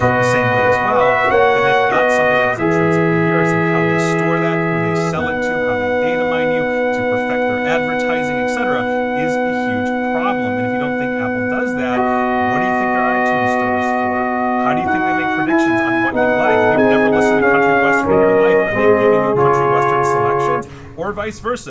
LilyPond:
<<
  \new Staff \with { instrumentName = "trumpet" } { \time 4/4 \tempo 4 = 93 dis''4. e''8 fis''4 dis''4 | e''1 | fis''1~ | fis''1~ |
fis''2~ fis''8 dis''4.~ | dis''2. fis''4 | gis''4 fis''4 gis''8 fis''8 f''4 | dis''2 cis''2 | }
  \new Staff \with { instrumentName = "horn" } { \time 4/4 b'2 cis''4 b'4~ | b'1~ | b'1~ | b'1~ |
b'1~ | b'1~ | b'4. a'8 gis'2 | ais'4 gis'2. | }
  \new Staff \with { instrumentName = "trombone" } { \time 4/4 fis'1 | gis'1 | dis'1~ | dis'1~ |
dis'2~ dis'8 fis'4.~ | fis'1 | e'4 dis'2 cis'4~ | cis'4 c'4 f'2 | }
  \new Staff \with { instrumentName = "tuba" } { \time 4/4 b,4 b4 ais4 b4 | e1 | b1~ | b1~ |
b1~ | b2. dis'4 | e'4 b4 c'4 cis'4 | fis4 gis4 cis2 | }
>>